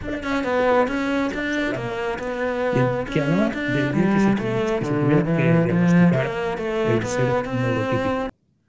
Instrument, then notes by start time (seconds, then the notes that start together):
cello
0.02 D4
0.23 C#4
0.44 B3
0.87 C#4
1.34 D4
1.74 A#3
2.18 B3
3.08 C#4
3.53 D4
3.93 G3
4.38 A3
4.82 D3
5.24 E3
5.71 F3
6.14 A#3
6.57 A3
7.02 B3
7.44 C4